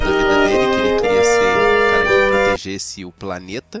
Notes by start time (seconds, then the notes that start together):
0.00 D#4 G4 A#4 D#5
0.26 D4
0.49 C4 C5
0.78 G#4
1.00 A#3 A#4 D5 F5
1.54 G#3
2.04 G3 B4 G5
2.32 F5